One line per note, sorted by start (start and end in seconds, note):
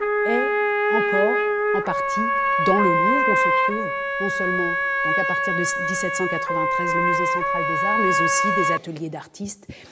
0.00 1.85 G#4
1.85 2.77 C#5
2.78 3.69 C5
3.69 6.46 C#5
6.47 7.39 C5
7.39 8.77 C#5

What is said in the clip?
est encore en partie dans le Louvre, où se trouve non seulement donc à partir de 1793 le musée central des arts, mais aussi des ateliers d'artistes